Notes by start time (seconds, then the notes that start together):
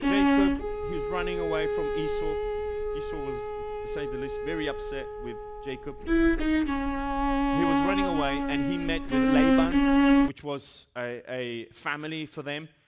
0.02 C#4
0.59 G#4
6.06 E4
6.39 D#4
6.66 C#4
9.10 C4
9.71 C#4